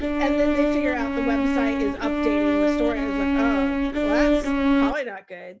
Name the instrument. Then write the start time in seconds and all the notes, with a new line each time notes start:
viola
0.00 D4
0.97 C#4
2.02 D4
2.95 C#4
3.93 D4
4.44 C#4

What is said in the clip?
And then they figure out the website is updating with story. It's like, Oh, well, that's probably not good.